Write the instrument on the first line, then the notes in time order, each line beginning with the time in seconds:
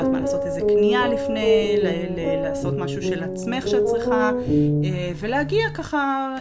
tuba
0.00 C4
0.21 C#4
0.59 G#3
1.00 C#4
1.42 A3
1.62 G#3
1.80 F#3
2.23 C#4
2.62 C#3
3.02 F#3
3.64 G#3
3.84 A#3
4.04 B3
4.46 D3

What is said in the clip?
יודעת מה, לעשות איזה קנייה לפני, ל- ל- לעשות משהו של עצמך שאת צריכה, אה, ולהגיע ככה,